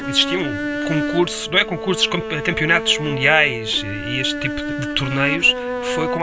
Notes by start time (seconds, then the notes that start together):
0.00 C#4
0.40 D4
1.23 A3
3.74 D4
4.98 C#4
5.41 B3